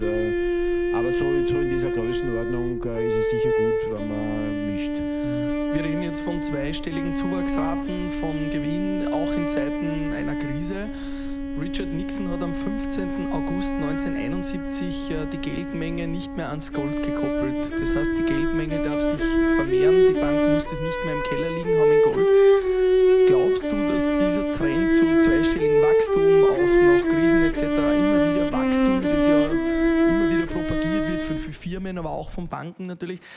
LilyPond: \new Staff \with { instrumentName = "viola" } { \time 4/4 \tempo 4 = 61 f'2. a'4 | d'2. cis'4 | d'2. cis'4~ | cis'1~ |
cis'4 d'4 e'4 d'8 e'8 | fis'8 d'8 b'4 a'8 g'8 fis'4 | d'4 e'4 a'8 g'8 f'8 e'8 | d'4 c'8 d'8 e'4 dis'4 | }